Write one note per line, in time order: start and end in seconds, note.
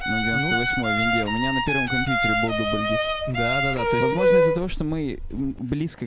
0.00 0.83 F#5
0.83 1.25 F5
1.26 1.67 A#5
1.67 1.87 G#5
1.87 2.07 F#5
2.07 2.48 F5
2.48 3.31 D#5
3.34 3.75 F5
3.77 4.17 A#4
4.17 4.59 B4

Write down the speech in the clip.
на 98-й винде. У меня на первом компьютере был дубль ГИС. Да, да, да. То есть Возможно, из-за того, что мы близко